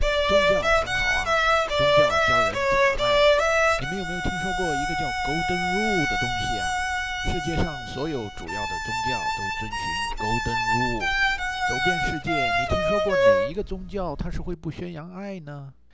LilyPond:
\new Staff \with { instrumentName = "violin" } { \time 4/4 \tempo 4 = 142 d''4. e''8 fis''4 e''4 | d''4 e''4 cis''4 d''4 | e''4 fis''2.~ | fis''1~ |
fis''1 | a''2. ais''4 | a''2 g''4 fis''4~ | fis''4 f''4 dis''4 cis''4 | }